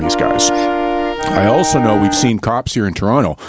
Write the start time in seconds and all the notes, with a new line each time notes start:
0.00 D4 F4 A#4 F5
1.15 D#4 G5
1.76 D4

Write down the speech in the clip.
these guys. I also know we've seen cops here in Toronto.